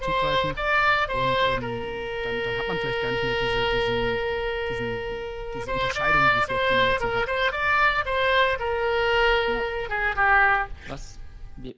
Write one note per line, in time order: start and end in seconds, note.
0.00 0.53 C5
0.56 1.08 D5
1.08 1.61 C5
1.61 5.67 A#4
5.67 5.93 C5
5.94 6.47 D5
6.48 7.00 C5
7.00 7.26 A#4
7.27 7.51 C5
7.51 8.04 D5
8.05 8.58 C5
8.59 9.89 A#4
9.89 10.15 G#4
10.15 10.68 G4